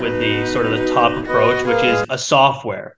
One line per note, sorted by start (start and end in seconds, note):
0.00 1.26 B2
0.00 1.24 D#4
0.00 1.25 F#4
0.00 1.25 B4
1.25 1.67 B3
1.25 1.64 F#4
1.25 2.05 B4
1.25 1.65 D#5
1.64 1.86 A#3
1.64 2.05 G#4
1.64 2.05 F5
1.86 2.05 G#3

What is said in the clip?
with the sort of the top approach, which is a software.